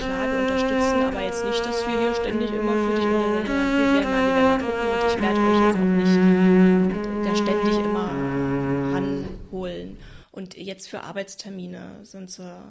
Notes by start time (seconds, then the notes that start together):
0.00 C4
1.12 A#3
2.30 G#3
3.47 C#4
4.03 C4
4.59 A#3
5.19 G#3
5.74 F#3
6.92 G#3
8.07 C#3